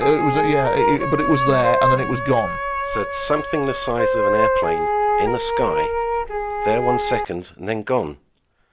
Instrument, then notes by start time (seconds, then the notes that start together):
flute
0.00 G#4
0.64 A#4
0.99 C#5
1.63 C5
1.96 C#5
3.97 C5
4.62 G#4
5.26 A#4
6.29 G#4